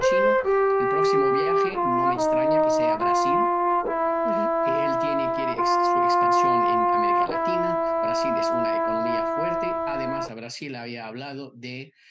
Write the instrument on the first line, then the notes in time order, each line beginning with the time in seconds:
trombone
0.00 C5
0.44 G4
1.73 F4
2.15 D#4
2.99 F4
3.86 E4
5.57 F4
7.30 E4